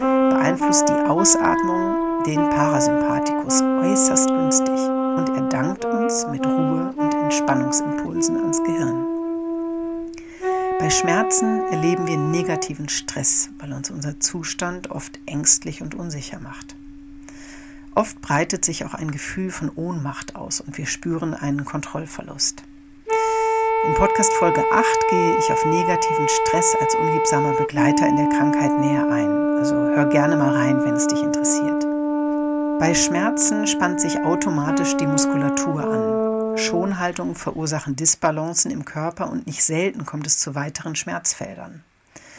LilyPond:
\new Staff \with { instrumentName = "saxophone" } { \time 4/4 \tempo 4 = 52 c'8 d'8 e'4 d'4 c'4~ | c'4 ais8 c'8 d'4 e'4~ | e'4 fis'2 cis'4~ | cis'1~ |
cis'1 | a'1 | d'1~ | d'2 cis'4 a4 | }